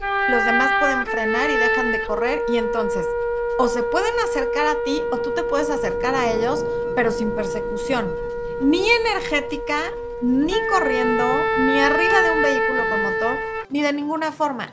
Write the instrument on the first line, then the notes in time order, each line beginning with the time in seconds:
oboe
0.00 G4
1.06 A4
2.07 A#4
10.51 A4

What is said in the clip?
los demás pueden frenar y dejan de correr y entonces o se pueden acercar a ti o tú te puedes acercar a ellos, pero sin persecución. Ni energética, ni corriendo, ni arriba de un vehículo con motor, ni de ninguna forma.